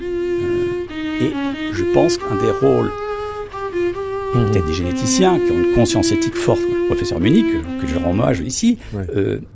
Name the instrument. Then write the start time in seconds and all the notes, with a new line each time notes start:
viola
0.00 F4
0.89 D#4
1.31 C#4
1.53 D#4
1.75 F4
2.19 G4
2.60 G#4
3.52 G4
3.72 F4
3.93 G4
4.81 C4
5.25 F4
5.88 E4
6.33 F4
7.22 E4
7.63 C4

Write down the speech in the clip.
Euh, et je pense qu'un des rôles mhm. peut-être des généticiens qui ont une conscience éthique forte, comme le professeur Munich, que, je rends hommage ici, euh,